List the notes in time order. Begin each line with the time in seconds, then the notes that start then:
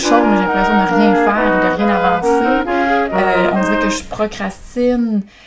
0.00 D4 F4 B4 G#5
0.22 A#4
0.45 D#4 F#5
0.87 A#3 D4 F5
1.11 G#4
1.32 B3 D#4 F#4 D#5
1.74 G#3 G#4 B4 F5
2.19 A#3 C#4 A#4 F#5
2.41 C4 D#4
2.64 C#4 F4 G#4 F5
2.85 G#4
3.06 F#3 F#4 A#4 D#5
3.32 F4
3.52 G#3 D#4 C5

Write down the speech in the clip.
choses, mais j'ai l'impression de rien faire et de rien avancer. Euh, on dirait que je procrastine,